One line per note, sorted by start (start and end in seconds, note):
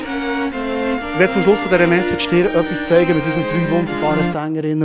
0.00 0.51 A#3
0.00 0.51 C#4
0.00 0.48 A#4
0.00 0.51 F#5
0.51 0.98 A3
0.51 0.99 C4
0.51 1.00 C5
0.51 2.40 F5
0.98 1.70 A#3
0.98 1.24 D4
0.98 2.90 A#4
1.24 1.48 C4
1.49 1.71 D4
1.71 1.95 C4
1.71 1.95 D#4
1.95 2.19 D4
1.95 2.19 F4
2.19 2.42 A#3
2.19 2.43 D4
2.40 2.66 D#4
2.40 3.86 D#4
2.40 3.84 G5
2.66 2.90 D4
2.90 3.16 C4
2.90 3.86 C5
3.16 3.40 A#3
3.41 3.62 G#3
3.62 3.86 G3
3.86 4.08 G#3
3.86 4.34 D4
3.86 4.34 F4
3.86 4.34 F5
4.08 4.32 F3